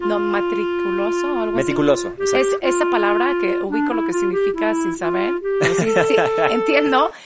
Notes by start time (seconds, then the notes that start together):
0.00 F4
2.16 G4
2.61 F4
3.67 D4
3.89 E4
4.10 F4
4.32 G4
4.53 E4
4.98 F4
5.41 G4
5.83 A4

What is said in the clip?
No, matriculoso o algo Meticuloso, así. exacto. Es esa palabra que ubico lo que significa sin saber. Pero sí, sí, entiendo.